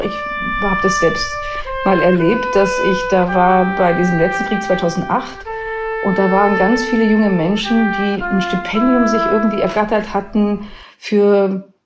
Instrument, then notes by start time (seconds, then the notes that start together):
oboe
0.00 D5
1.64 C5
2.18 B4
3.26 G4
5.45 A4
7.63 G4
8.19 F4
8.72 E4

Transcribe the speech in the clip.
Ich habe das selbst mal erlebt, dass ich da war bei diesem letzten Krieg 2008 und da waren ganz viele junge Menschen, die ein Stipendium sich irgendwie ergattert hatten für